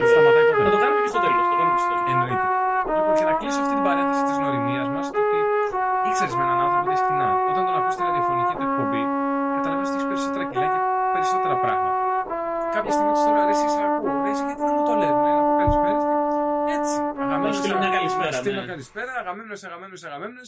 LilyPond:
\new Staff \with { instrumentName = "trombone" } { \time 4/4 \tempo 4 = 105 ais'4 gis'4 f'2 | fis'4 dis'4 cis'2~ | cis'4 gis'4 fis'4 f'4 | fis'2 f'4 cis'4~ |
cis'2~ cis'8 fis'4.~ | fis'4. e'4 d'4.~ | d'8 cis'4 d'2~ d'8~ | d'2 cis'4 fis'4 | }